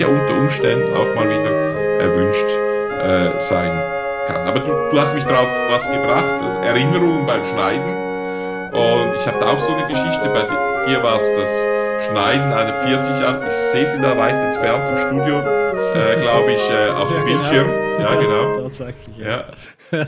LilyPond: <<
  \new Staff \with { instrumentName = "trumpet" } { \time 4/4 \tempo 4 = 103 dis''1~ | dis''4 f''2. | cis''4 dis''4 f''4 fis''4~ | fis''2. gis''4~ |
gis''4 fis''4 f''4 dis''4~ | dis''4 f''2 fis''4 | gis''4 f''4 fis''8 f''8 dis''4~ | dis''4 cis''4 dis''4 c''4 | }
  \new Staff \with { instrumentName = "horn" } { \time 4/4 c''4 ais'8 c''8 cis''4 c''4~ | c''4 cis''2.~ | cis''4 b'8 ais'8 gis'4 ais'4~ | ais'2. cis''4 |
c''8 cis''8 dis''8 c''8 gis'8 ais'8 c''4~ | c''4 cis''2. | dis''4 cis''2. | c''4 gis'4 ais'4 gis'4 | }
  \new Staff \with { instrumentName = "trombone" } { \time 4/4 gis'4 ais'4 gis'8 g'8 gis'4~ | gis'1~ | gis'8 fis'4. cis'2~ | cis'2. gis'4 |
fis'8 f'8 dis'4 f'8 g'8 gis'4~ | gis'2. ais'4 | gis'2 fis'8 gis'8 ais'4 | gis'8 fis'8 f'4 dis'2 | }
  \new Staff \with { instrumentName = "tuba" } { \time 4/4 gis4 g4 dis4 gis4~ | gis4 cis'2. | ais4 b4 cis'4 fis4~ | fis2. f8 fis8 |
gis8 ais8 c'8 gis8 cis'4 gis4~ | gis4 cis'4 c'4 ais4 | c'4 cis'8 c'8 ais8 gis8 fis4 | gis4 cis4 g4 gis4 | }
>>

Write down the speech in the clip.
ja unter Umständen auch mal wieder erwünscht äh, sein kann. Aber du, du hast mich darauf was gebracht, also Erinnerungen beim Schneiden. Und ich habe da auch so eine Geschichte. Bei dir war es das Schneiden einer Pfirsich an. Ich sehe sie da weit entfernt im Studio, äh, glaube ich, äh, auf ja, dem genau. Bildschirm. Ja, genau. Tatsächlich, ja. ja.